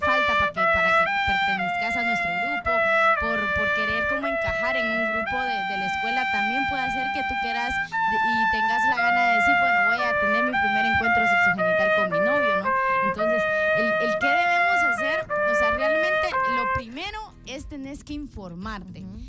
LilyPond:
\new Staff \with { instrumentName = "trumpet" } { \time 4/4 \tempo 4 = 114 d''4 e''4 g''4 f''4~ | f''4 e''4 d''2 | e''2 g''2~ | g''2. a''4~ |
a''4 f''2 d''4 | g''4 f''4 dis''4 d''4 | c''4 dis''2 f''4~ | f''8 dis''8 d''4 dis''4 c''4 | }